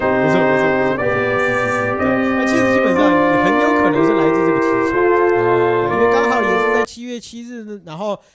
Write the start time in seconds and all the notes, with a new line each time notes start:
0.00 C4 D#4 G4 C5
0.97 B3 G4 D5
1.98 C4 D#5
2.49 C5
2.94 D4 F4 D5
3.45 A#4
3.93 E4 G4 C5
4.92 F4 A4
5.88 A#3 A#4 D5
6.42 A4